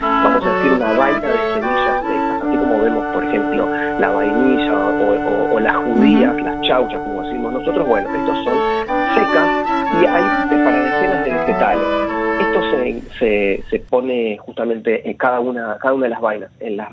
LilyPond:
<<
  \new Staff \with { instrumentName = "flute" } { \time 4/4 \tempo 4 = 149 a'8 b'8 cis''8 d''8 e''2 | g''4 a''4 fis''2~ | fis''1~ | fis''1~ |
fis''2.~ fis''8 g''8 | a''2 g''4 a''4~ | a''4 g''4 fis''2 | e''4 d''4 cis''2 | }
  \new Staff \with { instrumentName = "oboe" } { \time 4/4 e'4 a'4 b'8 d''8 cis''4 | d''4 a'2.~ | a'1~ | a'1~ |
a'1~ | a'4 cis''4 d''2 | e''8 cis''8 d''4 a'2 | gis'8 a'8 b'4 a'2 | }
  \new Staff \with { instrumentName = "clarinet" } { \time 4/4 cis'4 fis'4 e'4 a'4 | fis'4 e'4 d'2~ | d'1~ | d'1~ |
d'1 | e'4 a'4 d'8 e'8 fis'4 | e'8 d'2. cis'8 | b4 e'2. | }
  \new Staff \with { instrumentName = "bassoon" } { \time 4/4 a8 gis8 fis4 gis4 a4 | b4 cis'4 d'2 | d1~ | d1~ |
d2. d'4 | cis'4 a4 b8 cis'8 d'4 | cis'8 a8 b8 cis'8 d'4 d4 | e8 fis8 gis4 a2 | }
>>